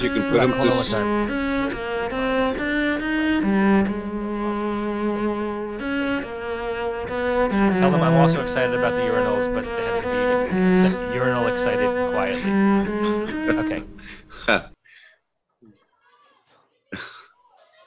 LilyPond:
\new Staff \with { instrumentName = "cello" } { \time 4/4 \tempo 4 = 140 cis'4 c'4 gis4 cis'4 | ais4 c'4 d'4 dis'4 | g4 gis2.~ | gis4. cis'4 ais4.~ |
ais8 b4 g8 fis8 e4 b8~ | b2~ b8 ais4 b8~ | b8 fis4 b2~ b8~ | b4 g4 gis4 dis'4 | }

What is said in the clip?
You can put Rick, them hold to on one s- time. Shira, do you mind asking them to be like 30%? That'd be awesome. Tell them I'm also excited about the urinals, but they have to be ex- urinal excited quietly. Okay.